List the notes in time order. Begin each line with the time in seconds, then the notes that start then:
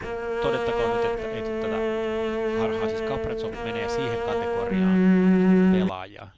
0.03 A#3
1.18 A3
3.53 A#3
4.70 F#3